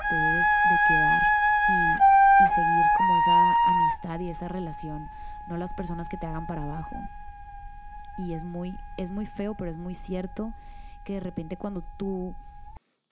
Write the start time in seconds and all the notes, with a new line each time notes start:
0.00 G#5
1.99 G5
2.48 G#5
2.96 A#5
3.94 G#5